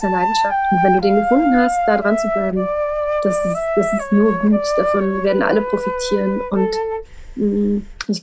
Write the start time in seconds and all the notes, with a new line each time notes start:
0.00 A5
0.50 G5
1.01 F5
2.01 E5
2.55 D5
3.54 E5
3.99 C#5
4.51 D5
5.01 C#5
5.27 B4
6.54 A4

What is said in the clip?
der Leidenschaft. Und wenn du den gefunden hast, da dran zu bleiben, das ist, das ist nur gut. Davon werden alle profitieren. Und mh, mm, ich